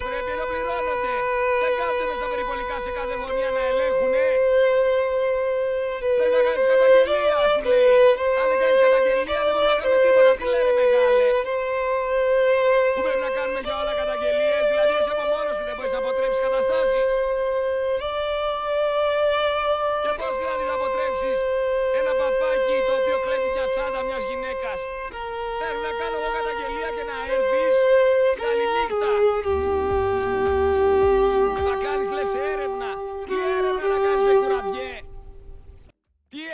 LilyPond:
\new Staff \with { instrumentName = "violin" } { \time 4/4 \tempo 4 = 55 b'2. c''4~ | c''4. b'8 c''8 d''8 b'8 c''8~ | c''8 d''8 c''8 b'4 c''4.~ | c''8 d''2 c''4.~ |
c''8 d''2 c''4.~ | c''2. ais'4~ | ais'4 c''4 ais'8 gis'8 g'4~ | g'2~ g'8 fis'8 g'4 | }